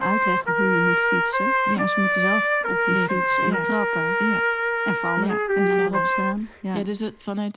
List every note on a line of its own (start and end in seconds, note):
0.00 0.44 C5
0.46 1.32 A#4
1.32 1.76 C5
1.78 2.64 D5
2.64 3.08 A#4
3.08 3.52 C5
3.53 5.28 A#4
5.28 5.48 G#4
5.48 5.92 G4
5.93 6.37 C5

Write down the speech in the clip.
uitleggen hoe je moet fietsen. Ja. Maar ze moeten zelf op die Leren, fiets en ja. trappen Ja. En vallen. Ja, en, en dan vallen. erop staan. Ja. Ja, dus het, vanuit